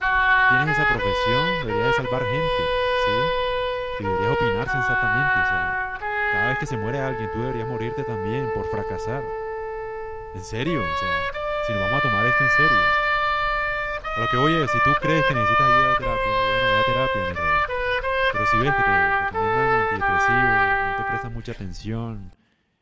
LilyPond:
\new Staff \with { instrumentName = "oboe" } { \time 4/4 \tempo 4 = 90 fis'4 gis'8 b'4 ais'8 b'4~ | b'2 ais'4 fis'4~ | fis'4 gis'4 a'2~ | a'1 |
cis''4 d''2.~ | d''4 dis''4 d''8 c''8 d''4 | c''2 d''8 b'8 c''8 d''8 | g'4 a'4 g'2 | }